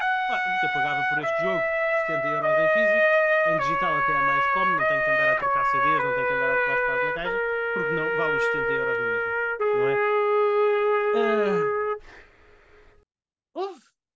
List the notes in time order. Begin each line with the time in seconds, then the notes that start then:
0.00 F#5
1.22 E5
2.42 D#5
3.58 C#5
4.78 D#5
5.41 C#5
5.98 B4
7.24 A#4
9.59 G#4